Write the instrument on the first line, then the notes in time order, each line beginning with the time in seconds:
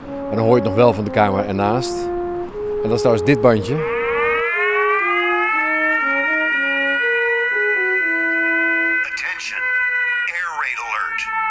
horn
0.00 C#4
1.00 C4
1.51 F4
2.50 G#4
3.55 A#4
4.53 G#4
4.99 F4
5.52 D#4
6.00 C#4
6.25 D#4
6.51 C#4
7.00 A#4
7.51 G#4
7.75 F#4
8.00 E4